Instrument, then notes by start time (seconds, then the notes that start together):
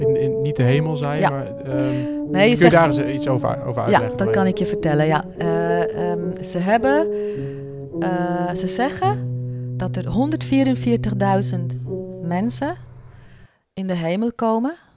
tuba
0.00 A3
0.57 B3
1.12 C#4
1.70 D4
2.25 D3
2.83 D4
3.39 C#4
3.96 B3
4.23 A3
4.51 G#3
4.80 E3
5.07 F#3
5.37 G#3
5.65 A3
5.92 G#3
6.21 F#3
6.79 G#3
7.35 C#3
7.93 E3
8.50 F#3
9.02 B2
11.88 F#3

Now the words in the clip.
in, in, niet de hemel zijn. Ja. Maar, ehm, nee, kun je je zegt, daar eens iets over, over ja, uitleggen? dat kan ik je vertellen. Ja. Eh, ehm, ze hebben, ze zeggen dat er 144.000 mensen in de hemel komen